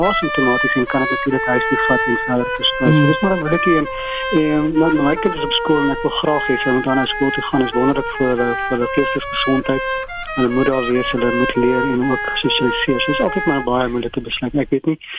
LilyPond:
\new Staff \with { instrumentName = "oboe" } { \time 4/4 \tempo 4 = 140 e''8 d''4. cis''4 a'4~ | a'4. b'8 c''2 | d''4 c''2 ais'8 c''8 | a'8 ais'2 gis'4. |
g'8 gis'4 g'8 a'8 ais'8 gis'8 g'8~ | g'8 c''4 cis''4 c''4 f''8 | dis''8 cis''8 dis''8 cis''8 c''4 ais'4 | gis'4 ais'4 c''4 gis'4 | }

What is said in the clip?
asymptomaties en kan dit natuurlik huis toe vat en verder versprei. Mm. Dis maar 'n moeilikie en en my, my kinders op skool en ek wil graag hê hulle moet aan skool toe gaan. Dit is wonderlik vir hulle vir hulle geestelike gesondheid hulle moet daar wees, hulle moet leer en ook sosialiseer. So dis altyd maar baie moeilike besluit. Ek weet nie